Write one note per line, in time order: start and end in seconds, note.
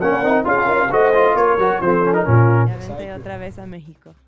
0.00 0.22 A#3
0.00 0.24 C#4
0.00 0.46 A#4
0.00 0.45 F#5
0.22 0.44 C4
0.22 0.44 D#4
0.44 0.90 C#4
0.44 0.89 F4
0.44 0.65 G#4
0.44 0.92 F5
0.65 0.87 A#4
0.90 1.34 A3
0.90 1.13 F#4
0.90 1.36 C5
0.90 1.36 D#5
1.14 1.58 F4
1.34 1.57 A#3
1.34 1.82 A#4
1.34 1.81 C#5
1.57 1.80 F#3
1.57 1.82 F#4
1.81 2.25 F3
1.81 2.04 C4
1.81 2.28 A4
1.81 2.13 C5
2.04 2.13 C#4
2.13 2.24 D#4
2.13 2.69 A#4
2.24 2.71 A#2
2.24 2.69 C#4
2.24 2.73 F4